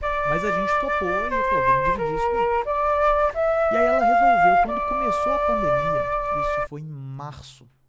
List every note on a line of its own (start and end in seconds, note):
0.02 1.30 D5
1.30 1.97 C5
1.97 2.64 A#4
2.65 3.32 D5
3.34 3.99 E5
3.99 4.66 F5
4.67 6.67 D5